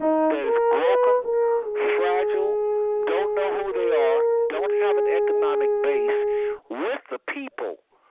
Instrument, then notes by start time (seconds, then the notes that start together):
horn
0.00 D#4
0.43 A#4
0.81 B4
1.24 A#4
1.62 G#4
3.71 A#4
4.53 G#4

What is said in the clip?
that is broken, fragile, don't know who they are, don't have an economic base with the people